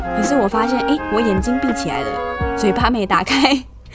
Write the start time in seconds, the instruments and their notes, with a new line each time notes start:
0.00 bassoon F3, clarinet C4, oboe G#4, flute F5
0.50 bassoon A#3, clarinet C#4, oboe A#4, flute G5
0.95 bassoon G#3, clarinet D#4, oboe C5, flute G#5
1.41 bassoon C#4, clarinet C#4, oboe G#4, flute F5
1.87 clarinet G#4, oboe C#5
2.14 bassoon B3
2.34 bassoon A#3, clarinet C#4, flute F#5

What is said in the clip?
可是我发现，诶，我眼睛闭起来了，嘴巴没打开。